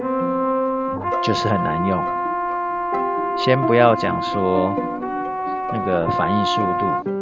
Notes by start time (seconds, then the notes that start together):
0.00 C4
1.02 F4
5.01 F#4
6.04 F4